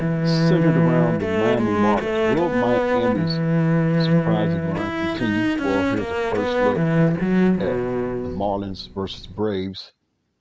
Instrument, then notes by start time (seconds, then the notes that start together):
cello
0.00 E3
1.20 A3
1.58 G#3
1.99 A3
2.37 B3
3.16 E3
4.77 E4
5.19 D#4
5.58 C#4
5.97 A#3
6.35 B3
6.75 E3
7.20 F#3
7.57 B2